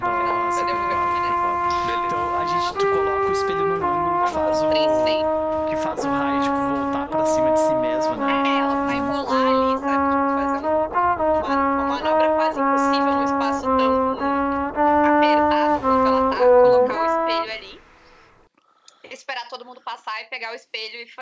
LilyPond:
\new Staff \with { instrumentName = "trombone" } { \time 4/4 \tempo 4 = 110 f'1~ | f'4 g'2 f'4 | dis'2. cis'4~ | cis'4 dis'2 cis'4~ |
cis'4 c'4 cis'4. dis'8 | f'8 dis'8 cis'4 dis'4 cis'4~ | cis'4 c'4 cis'4 d'4~ | d'4 c'4 b4 e'4 | }